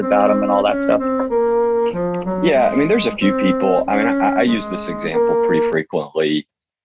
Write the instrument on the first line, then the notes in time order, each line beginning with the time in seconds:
bassoon
0.00 C4
0.67 C#4
0.98 C4
1.29 A#3
1.92 F3
2.24 F#3
2.53 G#3
3.20 C4
3.86 C#4
4.46 G#3
5.12 A#3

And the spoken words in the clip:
about them and all that stuff? Yeah, I mean, there's a few people. I mean, I, I use this example pretty frequently,